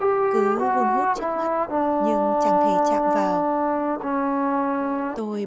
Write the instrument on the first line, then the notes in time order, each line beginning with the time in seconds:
trombone
0.00 G4
0.59 F#4
1.17 E4
1.69 D4
4.02 C#4